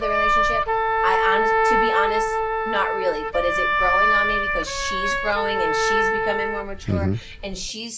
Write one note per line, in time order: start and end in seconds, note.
0.00 0.66 D5
0.66 3.33 A4
3.33 4.66 D5
4.66 5.32 C#5
5.35 6.68 A4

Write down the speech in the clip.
the relationship? I honest to be honest, not really. But is it growing on me because she's growing and she's becoming more mature and she's